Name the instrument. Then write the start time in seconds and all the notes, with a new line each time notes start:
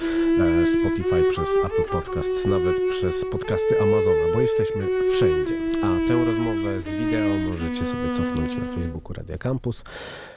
viola
0.00 E4
1.00 F#4
1.35 G4
1.70 A4
1.88 G4
2.06 F#4
3.44 A4
4.80 F#4
5.45 E4
6.85 D#4
7.58 B3